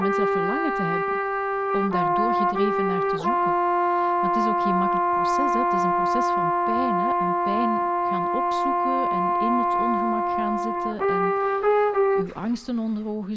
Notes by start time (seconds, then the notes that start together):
0.00 G4
1.91 F4
2.55 G4
3.22 F4
10.99 G4
11.62 G#4
11.94 G4